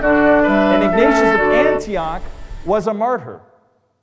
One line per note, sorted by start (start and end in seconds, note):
0.00 0.45 D3
0.00 0.94 D4
0.00 0.43 F#4
0.00 0.46 D5
0.43 0.92 G3
0.43 0.88 B4
0.43 1.36 E5
0.91 1.37 A3
0.91 1.35 C#4
0.91 1.82 A4
1.35 1.84 D3
1.35 1.80 F#4
1.35 1.81 D5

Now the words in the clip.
And Ignatius of Antioch was a martyr